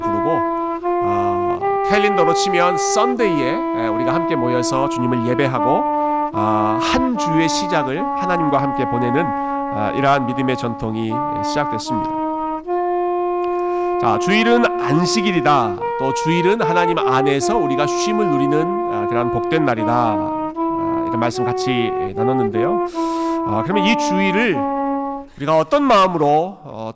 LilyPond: \new Staff \with { instrumentName = "saxophone" } { \time 4/4 \tempo 4 = 76 e'4 f'4 g'2 | e'2. d'4 | e'4 d'4 cis'2~ | cis'2 d'4 dis'4 |
f'1 | ais'4 a'8 g'8 f'2~ | f'4 dis'4 e'4 fis'4 | g'8 f'8 e'4 d'4 cis'4 | }